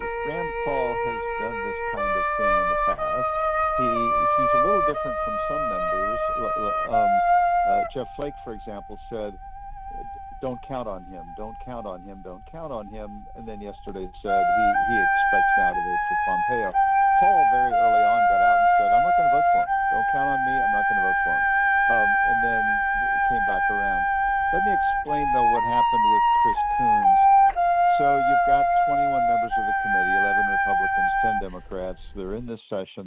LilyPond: \new Staff \with { instrumentName = "flute" } { \time 4/4 \tempo 4 = 61 ais'2 d''4 dis''4 | d''4 dis''2 f''4 | g''1~ | g''2~ g''8 f''8 g''4 |
gis''4 g''4 f''2 | g''1~ | g''4. gis''8 ais''4 gis''8 g''8 | f''2 g''2 | }